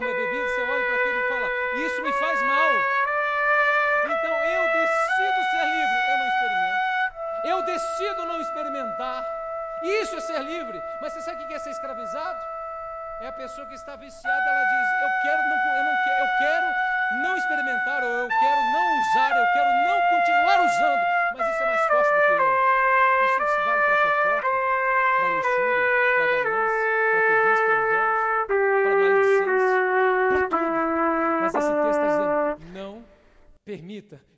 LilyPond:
\new Staff \with { instrumentName = "trumpet" } { \time 4/4 \tempo 4 = 59 b'2 cis''4 d''4 | e''4 fis''2 e''4~ | e''1~ | e''2 fis''2~ |
fis''2 a''4 f''4~ | f''4 e''8 d''8 c''4 d''4 | c''4 b'4 a'2 | g'4 fis'4 e'4 d'4 | }